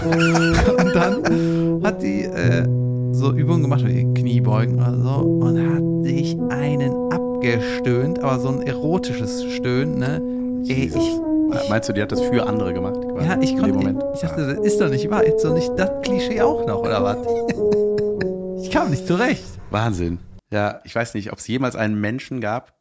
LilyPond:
\new Staff \with { instrumentName = "tuba" } { \time 4/4 \tempo 4 = 99 e4 b4 e4 fis4 | b,1~ | b,8 e2 b4.~ | b1~ |
b2 e'8 dis'8 cis'4 | b2 c'4 cis'4 | gis4 a8 b8 cis'8 b8 ais4 | b8 ais8 gis4 fis2 | }